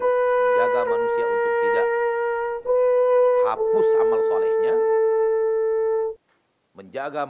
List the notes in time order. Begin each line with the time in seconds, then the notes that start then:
0.00 B4
0.86 A#4
2.65 B4
3.56 A4